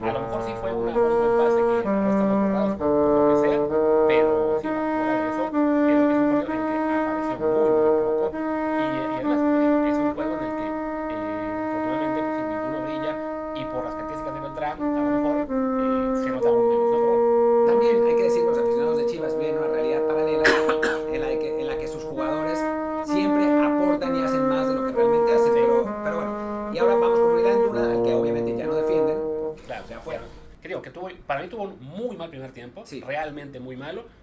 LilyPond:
\new Staff \with { instrumentName = "bassoon" } { \time 4/4 \tempo 4 = 65 ais,4 ais4 g4 d4 | dis4 dis'4 d'4 dis'4 | dis4 dis'4 d'4 dis'4~ | dis'1 |
d'8. c'4 ais2~ ais16~ | ais8. dis2.~ dis16 | dis'4 d'4 c'4 ais4 | gis4 ais4 ais,4 dis4 | }